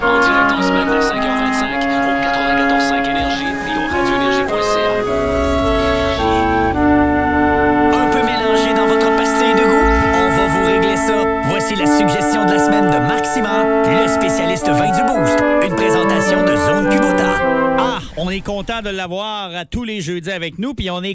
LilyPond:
<<
  \new Staff \with { instrumentName = "flute" } { \time 4/4 \tempo 4 = 107 cis''4 dis''2 f''4~ | f''2 gis''2 | dis''4 e''2 g''4 | fis''2. e''4~ |
e''1~ | e''4 fis''2. | e''2 fis''4 e''8 d''8 | cis''4 d''4 b'4 c''4 | }
  \new Staff \with { instrumentName = "oboe" } { \time 4/4 f'4 ais'8 fis'8 gis'2~ | gis'2. cis''4 | c''4 cis''2. | a'1~ |
a'1~ | a'1~ | a'2. gis'4 | a'2 g'2 | }
  \new Staff \with { instrumentName = "clarinet" } { \time 4/4 cis'2 c'4 cis'4~ | cis'2~ cis'8 dis'8 f'8 fis'8 | gis'2 a'4 e'4 | d'2. cis'4~ |
cis'1~ | cis'4 d'2. | cis'2 d'8 cis'8 d'4 | e'4 d'2 c'4 | }
  \new Staff \with { instrumentName = "bassoon" } { \time 4/4 ais8 gis8 fis8 dis8 gis4 cis4~ | cis2. cis'4 | gis4 cis'2 a4 | d'4 d2 a4~ |
a1~ | a4 d'4 d2 | a2 d'8 cis'8 b4 | a8 g8 fis8 d8 g8 fis8 e4 | }
>>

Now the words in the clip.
En direct en semaine dès 5h25 au 94.5 Énergie et au radioénergie.ca. Un peu mélangé dans votre pastille de goût? On va vous régler ça. Voici la suggestion de la semaine de Marc Simard, le spécialiste vin du Boost. Une présentation de Zone Cubota. Ah, on est content de l'avoir à tous les jeudis avec nous, puis on est